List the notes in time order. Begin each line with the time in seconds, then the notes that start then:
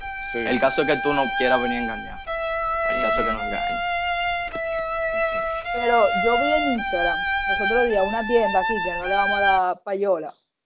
0.00 G5
2.26 E5
3.37 F5
4.52 E5
5.64 F5
6.77 G5
7.89 A5
9.04 G5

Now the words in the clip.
Sí. El caso es que tú no quieras venir a engañar. El caso es que no engañes. Pero yo vi en Instagram los otros días una tienda aquí que no le vamos a dar payola